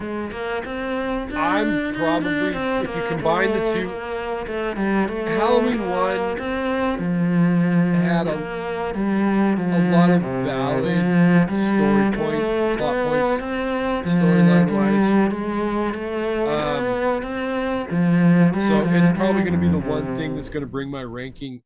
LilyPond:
\new Staff \with { instrumentName = "cello" } { \time 4/4 \tempo 4 = 94 gis8 ais8 c'4 d'4 dis'8 d'8 | c'8 ais8 a4 ais4 a8 g8 | a4 ais4 c'4 f4~ | f4 ais4 g4 f4 |
c4 f4 g4 a4 | b4 c'4 f4 g4 | gis4 a4 b4 c'4 | f4 g8 f8 g8 f,8 c4 | }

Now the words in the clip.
I'm probably if you combine the two, Halloween one had a a lot of valid story point plot points storyline wise. Um so it's probably going to be the one thing that's going to bring my ranking